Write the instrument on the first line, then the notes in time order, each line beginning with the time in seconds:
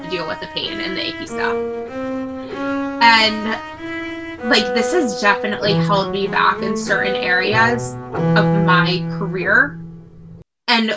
double bass
0.00 D#4
0.65 E4
1.28 A#3
1.88 C4
2.52 C#4
3.16 D#4
3.77 E4
4.38 B3
5.66 E3
5.96 F#3
6.26 G#3
6.56 A3
6.89 B3
7.52 B2
8.17 E3